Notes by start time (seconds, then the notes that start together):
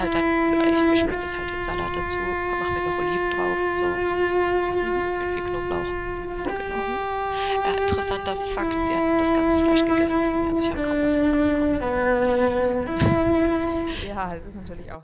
0.00 E4
1.10 F4
6.48 G4
8.58 E4
10.76 D4
11.80 B3
12.86 E4